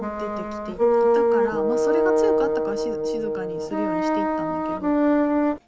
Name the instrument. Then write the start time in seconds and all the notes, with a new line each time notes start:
bassoon
0.00 G#3
0.78 A#3
1.51 D#3
3.70 D#4
4.81 D4